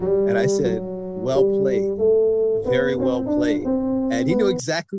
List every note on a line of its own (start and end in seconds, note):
0.00 0.63 G3
0.63 1.29 F#3
1.34 1.98 G3
1.98 2.64 A3
2.65 2.98 B3
2.99 3.26 C4
3.26 3.59 D4
3.64 4.28 C4
4.28 4.60 B3